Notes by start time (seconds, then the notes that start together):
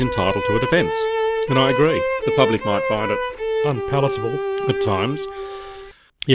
0.00 B4
0.74 A4
1.47 B4
1.86 C5
2.20 A4
2.60 C5
2.96 B4
3.38 A4
3.73 G4